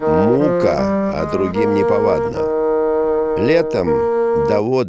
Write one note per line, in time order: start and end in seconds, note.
0.00 0.38 D#3
0.38 0.76 F3
0.76 1.14 G3
1.16 1.53 G#3
1.53 2.30 A#3
2.33 3.84 D#3
3.84 4.60 A#3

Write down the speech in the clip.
мука, а другим неповадно. Летом довод